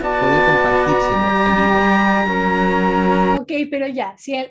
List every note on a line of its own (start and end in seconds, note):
0.00 1.13 B3
0.00 1.13 F#4
0.00 2.26 D5
0.00 0.87 A5
0.87 3.37 A#5
1.13 2.24 G3
1.13 2.27 G4
2.24 3.37 F#3
2.24 3.37 C#4
2.24 3.37 A#4